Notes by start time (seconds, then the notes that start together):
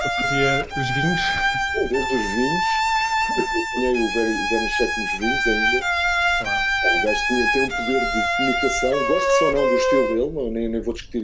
0.00 F5
0.70 G5
1.92 A5
3.93 G#5
5.21 G5
5.81 F5
6.45 G5
7.06 G#5
7.69 F5
8.92 C#5
9.56 C5